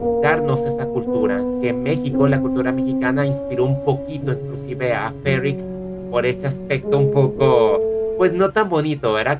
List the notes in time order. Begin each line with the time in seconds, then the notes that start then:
0.00 A#3
1.05 B3
2.12 C4
3.17 C#4
4.21 C#3
5.25 F#3
6.83 G#3
7.37 A3